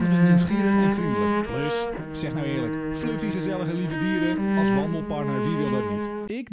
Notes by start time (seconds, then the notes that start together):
0.00 F3
0.50 G3
0.96 G#3
1.45 A#3
1.98 D#3
3.90 D#4
4.37 G3
4.83 G#3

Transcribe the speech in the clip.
nog eens nieuwsgierig en vriendelijk. Plus, zeg nou eerlijk, fluffy, gezellige, lieve dieren. Als wandelpartner, wie wil dat niet? Ik